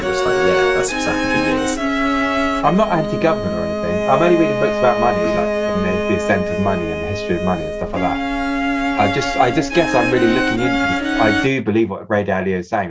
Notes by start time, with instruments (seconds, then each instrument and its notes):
0.00 cello A#3, viola F#4, violin C#5 F#5
0.87 cello C4, viola D#4, violin G#4 G#5
1.57 violin F#5
1.76 cello C#4, viola C#4, violin E5
2.63 cello G#3, viola C4, violin D#5
7.94 viola C#4, cello C#4, violin F5
9.69 cello C4, viola D#4, violin G#5
10.16 violin F#5
10.57 viola C#4, violin F5
10.64 cello C#4
11.00 viola D#4, violin F#5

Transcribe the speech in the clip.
I'm just like, yeah, that's what's happened for years. I'm not anti-government or anything. I'm only reading books about money, like and the, the ascent of money and the history of money and stuff like that. I just, I just guess I'm really looking into this. I do believe what Ray Dalio is saying.